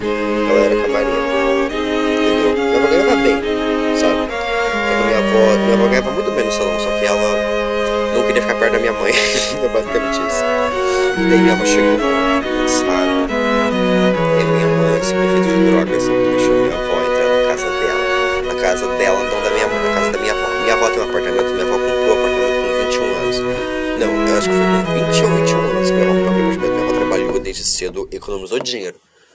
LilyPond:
<<
  \new Staff \with { instrumentName = "violin" } { \time 4/4 \tempo 4 = 70 c''4 cis''4 dis''4 f''4 | dis''4 f''4 dis''2~ | dis''2.~ dis''8 e''8~ | e''8 fis''4. e''8 dis''4 e''8 |
dis''8 cis''2 b'4 dis''8~ | dis''8 fis''4 dis''4. e''8 fis''8~ | fis''8 dis''2.~ dis''8 | e''4 dis''8 cis''4. b'4 | }
  \new Staff \with { instrumentName = "violin" } { \time 4/4 gis'4. g'8 gis'2~ | gis'4 cis''2 c''4~ | c''2.~ c''8 cis''8~ | cis''4 ais'8 b'8 cis''8 fis'4 b'8~ |
b'4. ais'4 fis'4 b'8~ | b'8 cis''4 b'2 cis''8~ | cis''8 b'2.~ b'8~ | b'8 ais'8 b'4. ais'8 fis'4 | }
  \new Staff \with { instrumentName = "viola" } { \time 4/4 dis'4 cis'4 dis'4 cis'4 | dis'4 ais'2 gis'4~ | gis'1~ | gis'8 fis'8 e'8 dis'8 cis'8 dis'8 cis'8 b8~ |
b8 gis'4 fis'8 e'8 dis'4 fis'8~ | fis'2~ fis'8 gis'4 fis'8~ | fis'1 | e'8 fis'8 gis'4 fis'8. e'16 dis'4 | }
  \new Staff \with { instrumentName = "cello" } { \time 4/4 gis4 ais4 c'4 cis'4 | c'4 ais8 gis8 g4 gis4~ | gis2.~ gis8 cis'8 | b8 ais8 fis8 gis8 ais8 b8 ais8 gis8 |
fis8 e4 fis4 b,4 b8~ | b8 ais4 b4 ais8 gis8 ais8~ | ais8 b2~ b8 b,8 dis'8 | gis8 fis8 e4 fis4 b,4 | }
>>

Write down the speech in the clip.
Ela era camareira. Entendeu? Minha avó ganhava bem, sabe? Só que a minha avó, minha avó ganhava muito bem no salão, só que ela não queria ficar perto da minha mãe. é basicamente isso. E daí minha avó chegou, cansada. E a minha mãe, sob efeito de drogas, nunca deixou minha avó entrar na casa dela. Na casa dela, não da minha mãe, na casa da minha avó. Minha avó tem um apartamento, minha avó comprou o um apartamento com 21 anos. Não, eu acho que foi com 20 ou 21 anos que minha avó comprou aquele apartamento. Minha avó trabalhou desde cedo, economizou dinheiro.